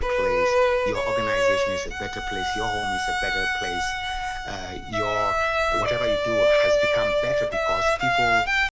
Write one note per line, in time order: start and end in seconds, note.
0.01 0.94 B4
0.94 1.88 C#5
1.90 4.92 F#5
4.92 5.85 E5
5.85 7.49 D5
7.51 7.98 E5
7.99 8.46 F5
8.46 8.69 G5